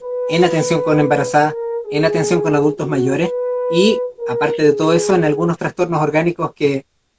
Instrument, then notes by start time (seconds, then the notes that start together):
horn
0.00 B4
1.40 A#4
1.84 G#4
2.77 F#4
3.20 B4
4.18 A#4
4.61 G#4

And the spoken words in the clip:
en atención con embarazadas, en atención con adultos mayores y aparte de todo eso, en algunos trastornos orgánicos que